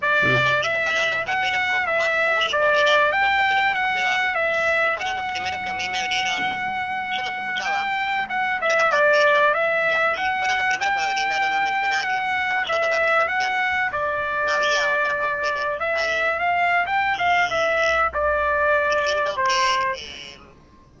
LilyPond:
\new Staff \with { instrumentName = "trumpet" } { \time 4/4 \tempo 4 = 96 d''4 e''4 fis''4 e''4 | d''4 g''4 fis''4 e''4 | fis''1~ | fis''16 g''4 fis''8 e''8 d''4 e''8.~ |
e''16 fis''4 g''2 fis''8.~ | fis''16 e''4 fis''4 d''4.~ d''16~ | d''4~ d''16 e''4 f''8. g''8 f''8 | e''4 d''2 c''4 | }